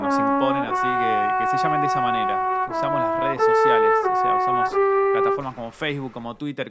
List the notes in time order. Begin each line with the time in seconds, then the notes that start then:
0.00 C#4
0.69 F#4
2.69 E4
3.38 A4
4.04 F#4
4.72 G4